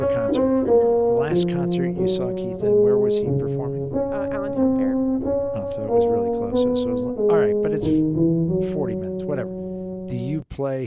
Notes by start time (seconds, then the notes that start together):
0.00 C#4
0.34 C4
0.67 A#3
1.30 F3
1.97 F#3
2.60 G#3
3.25 C#3
3.93 C#4
4.55 C4
5.24 C#4
5.88 A#3
6.51 B3
7.16 G#3
7.82 D#3
8.16 E3
8.48 F#3